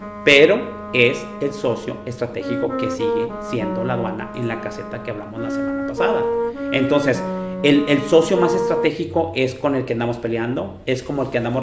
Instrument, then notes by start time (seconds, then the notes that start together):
bassoon
0.00 G#3
2.38 C#4
2.67 C4
2.98 A#3
3.27 G#3
3.58 F#3
4.16 G#3
5.34 C#4
5.95 A#3
6.53 C#4
7.12 F#3
7.72 G#3
8.33 A#3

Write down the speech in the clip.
pero es el socio estratégico que sigue siendo la aduana en la caseta que hablamos la semana pasada. Entonces, el, socio más estratégico es con el que andamos peleando, es como el que andamos